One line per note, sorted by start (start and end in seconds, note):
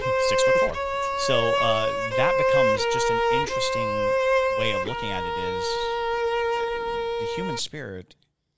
0.00 0.69 C5
0.73 2.10 C#5
2.10 2.77 C5
2.77 3.46 A#4
3.48 4.86 C5
4.87 7.59 A#4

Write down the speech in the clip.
six foot four. So uh, that becomes just an interesting way of looking at it. Is uh, the human spirit